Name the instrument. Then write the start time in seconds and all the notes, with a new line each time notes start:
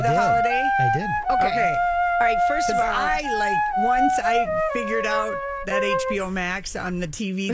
flute
0.00 F5
0.49 G5
0.98 G#5
1.24 F#5
1.48 F5
2.94 F#5
3.23 G#5
3.71 F#5
4.21 F5
4.45 D#5
4.69 C#5
5.70 C5